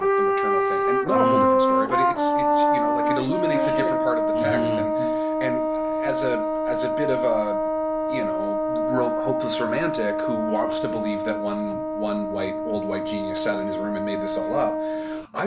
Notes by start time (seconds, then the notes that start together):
0.00 G4
1.07 C4
1.90 F4
2.15 D4
3.25 D#4